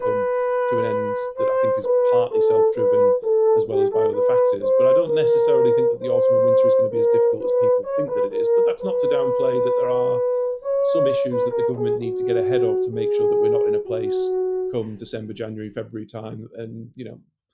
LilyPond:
\new Staff \with { instrumentName = "horn" } { \time 4/4 \tempo 4 = 130 b'2. c''4 | b'4 a'4 b'4 a'4 | g'8 a'8 b'4 c''4 ais'4~ | ais'4 c''2 ais'4 |
b'4 cis''8 b'8 ais'4 b'4~ | b'2. cis''4~ | cis''8 b'8 ais'8 gis'8 fis'2 | gis'2 fis'2 | }